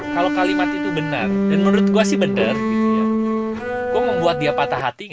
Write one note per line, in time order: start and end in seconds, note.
0.00 1.18 D4
1.18 2.38 G3
2.41 3.58 A3
3.58 4.78 B3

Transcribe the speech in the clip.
kalau kalimat itu benar dan menurut gua sih benar gitu ya. Gua membuat dia patah hati